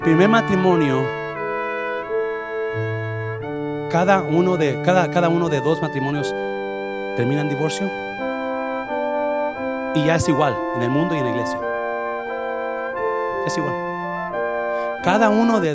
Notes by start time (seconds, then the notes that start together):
0.00 D3 F#4 A4 D5
0.67 A3 E4 C#5
1.34 G#3 B4
2.03 A3 A4 C#5
2.73 A2
3.39 D3 D4 F#5
5.45 F#3 A5
6.13 G3 B4 G5
8.17 C4 E4 C5
8.86 B3 D4 D5
9.54 C4 E4 C5
10.20 F4 A5
10.55 E4
10.90 D4 D5
11.24 C4
11.59 A#3 G5
12.27 E4 C5
12.93 A3 F4 A5
13.32 G3
13.62 F3
14.00 D5
14.16 E5
14.31 A#3 D5 G5
14.98 C4 E4 C5
15.36 A#4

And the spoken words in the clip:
primer matrimonio cada uno de, cada, cada uno de dos matrimonios termina en divorcio. Y ya es igual en el mundo y en la iglesia. Es igual. Cada uno de